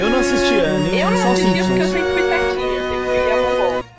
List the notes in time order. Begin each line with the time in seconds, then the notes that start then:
0.00 C#4 F4 C#5 G#5
0.63 F#3 F#4 A#5
1.92 A#3 F#5
2.55 B3 B4 D#5